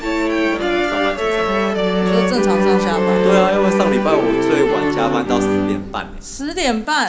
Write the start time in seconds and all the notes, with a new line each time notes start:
0.00 A3 E4 C#5 A5
0.29 G5
0.59 D4 F4 D5 F5
0.88 G4
1.15 A3 A4 C#5 E5
1.47 G3
1.74 F#3 D5
2.06 C#5
2.33 G3 D4 G4 B4
2.90 F#3 A4 C5
3.50 G3 G4 B4
4.07 C3 E4 A4
4.67 D3 D4 F#4
4.95 C4
5.24 G2 B3 D4 G4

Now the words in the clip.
的上班族生活。你说正常上下班吗？对。啊，因为上礼拜我最晚加班到十点半呢，十点半。